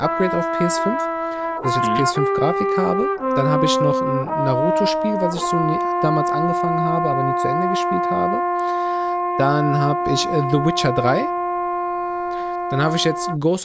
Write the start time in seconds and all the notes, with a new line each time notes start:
0.01 E4
1.64 F4
2.14 G4
3.19 C4
4.29 D#4
5.37 F4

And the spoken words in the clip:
Upgrade auf PS5, dass ich jetzt Mhm. PS5-Grafik habe. Dann habe ich noch ein Naruto-Spiel, was ich so ne damals angefangen habe, aber nie zu Ende gespielt habe. Dann habe ich äh, The Witcher 3. Dann habe ich jetzt Ghost